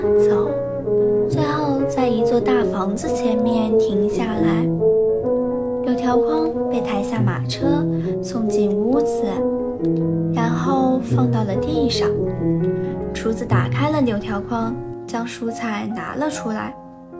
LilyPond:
\new Staff \with { instrumentName = "tuba" } { \time 4/4 \tempo 4 = 138 gis4 cis'4 gis4 cis4 | cis'8 b8 ais8 gis8 fis4 b4~ | b8 a8 gis8 fis8 e4 a4 | b2 ais4 b4~ |
b8 b,4 e4 fis4 gis8~ | gis8 ais4 b4 e4.~ | e8 fis4 b,4 b8 ais8 gis8 | fis8 e8 fis2 b,4 | }